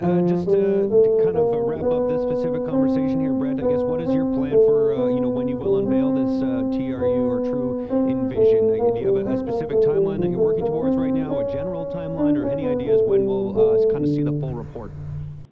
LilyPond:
\new Staff \with { instrumentName = "tuba" } { \time 4/4 \tempo 4 = 133 f4 g4 a4 ais4 | b2 c'2 | b4 c'4 a4 b4~ | b8 g8 c'2~ c'8 b8~ |
b4. c'4 a4 ais8 | g8 c'8 ais8 a8 g8 f8 a8 ais8 | c'4 cis'2 d'8 cis'8 | b8 a8 g4 a4 d4 | }